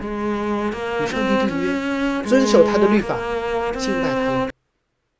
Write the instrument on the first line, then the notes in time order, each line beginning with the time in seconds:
cello
0.00 G#3
0.73 A#3
1.11 C4
1.49 C#4
2.24 G#3
3.00 A#3
3.74 C4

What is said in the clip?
与上帝立约，遵守他的律法，敬拜他喽。